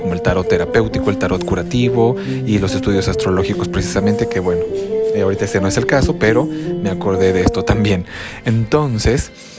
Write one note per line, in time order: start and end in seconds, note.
0.00 0.43 A#3
0.43 0.65 A3
0.65 0.88 B3
0.91 1.34 C4
1.34 1.79 F3
1.80 2.24 G3
2.24 2.67 C3
2.67 2.89 C4
2.90 3.12 A#3
3.12 3.33 A3
3.33 3.52 G3
3.52 3.96 F3
3.99 4.44 A#3
4.44 4.66 A3
4.68 4.88 G3
4.88 5.33 A3
5.34 5.56 A#3
5.57 5.77 D4
5.77 5.99 G3
6.00 6.23 F3
6.24 6.64 D#3
6.64 7.08 F3
7.12 8.01 A#3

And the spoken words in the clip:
Como el tarot terapéutico, el tarot curativo y los estudios astrológicos precisamente, que bueno, eh, ahorita ese no es el caso, pero me acordé de esto también. Entonces,